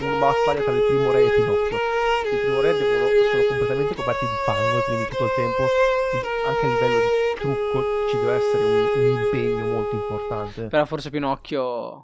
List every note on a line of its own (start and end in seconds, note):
0.00 0.57 A#4
0.58 1.71 G#4
1.71 2.24 A#4
2.24 3.94 G#4
3.97 5.10 C#5
5.12 6.23 C5
6.23 7.36 A#4
7.38 10.50 G#4